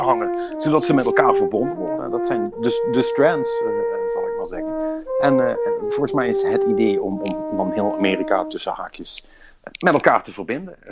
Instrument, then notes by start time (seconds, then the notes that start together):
horn
0.00 F4
0.48 D#4
0.77 F4
1.01 G4
1.53 F4
1.75 D#4
2.01 F4
2.52 A#4
4.52 D#4
5.06 C5
5.54 A#4
5.79 G#4
6.07 G4
7.06 D#4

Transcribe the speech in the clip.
hangen, zodat ze met elkaar verbonden worden. Dat zijn de, strands, zal ik maar zeggen. En volgens mij is het idee om, om dan heel Amerika tussen haakjes met elkaar te verbinden.